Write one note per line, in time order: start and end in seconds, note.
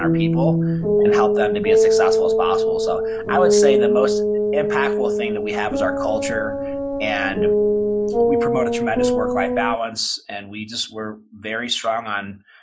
0.00 0.81 E3
0.82 1.63 G#3
1.63 3.25 A3
3.26 5.69 G#3
5.71 7.33 C#4
7.34 8.13 G#3
8.13 8.94 A#3
8.94 9.76 B3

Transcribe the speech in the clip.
our people and help them to be as successful as possible. So I would say the most impactful thing that we have is our culture and we promote a tremendous work life balance and we just we're very strong on